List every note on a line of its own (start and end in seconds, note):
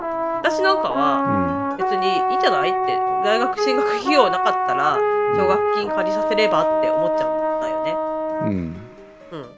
0.00 0.43 E4
0.43 0.88 D#4
0.93 1.79 C#4
1.79 3.56 F#4
3.56 4.01 G#4
4.05 4.94 F#4
4.94 5.83 G#4
5.85 8.54 D#4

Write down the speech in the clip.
私なんかはうん。別にいいんじゃないって大学進学費用なかったら奨学金借りさせればって思っちゃうんだよね。うん。うん。